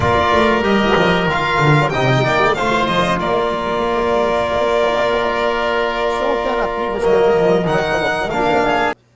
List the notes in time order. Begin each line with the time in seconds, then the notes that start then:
0.00 A#3 F4 A#4 D5
0.32 A3
0.61 G3 G4 D#5
0.96 F3
1.26 D#3 F4 F5
1.58 D3
1.89 C3 D#4 D#5 G5
2.24 A#3 D5
2.54 A3 F4 C5 F5
2.86 F3 D#5
3.19 A#3 A#4 D5
6.98 A#3 D#5
7.05 F#3
7.37 F3
7.65 D#3 D#4 F#5
8.30 A#3 D4 F5
8.64 G#4